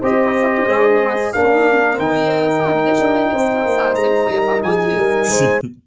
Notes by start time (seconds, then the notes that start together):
0.00 C4 G4 C5 D#5
0.65 G#3 G#4
1.32 A#3 D4 A#4 F5
1.98 D#3 D#4 G5
2.65 D#4
2.99 D4
3.32 C4 C5
3.65 A#3
3.95 G#3 A#5
4.29 G3 A#4
4.62 F3 G#4 G#5
4.96 G3 A#4
5.28 G#3 C5